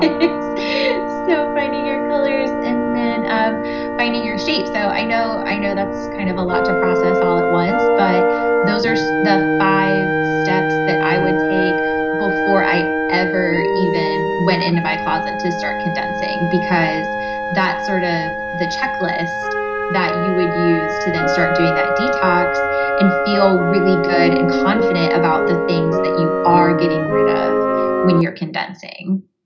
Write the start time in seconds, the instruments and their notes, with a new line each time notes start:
0.00 tuba A#3, trombone D4, horn F4, trumpet A#4
6.47 tuba A3, trombone C4, trumpet F5
7.65 tuba A#3, trombone D4, horn A#4
8.83 tuba D#3, trombone D#4, trumpet G5
11.20 tuba D#4
13.53 tuba G3, trumpet A#5
14.68 tuba G#3, horn C5, trumpet G#5
19.42 trombone G#4
20.04 trumpet D#5
21.16 tuba C#4, horn C#5, trumpet F5
23.54 trombone C#4, horn G#4
24.14 tuba C4
24.72 tuba A#3, horn A#4
25.35 tuba G#3
25.88 tuba F#3, trumpet D#5
26.49 tuba D#3
27.07 tuba G#3, trombone C4, horn G#4
27.68 horn F#4